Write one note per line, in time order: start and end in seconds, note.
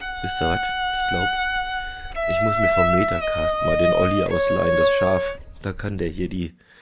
0.00 2.14 F#5
2.14 3.20 E5
3.20 4.27 D#5
4.30 5.37 C#5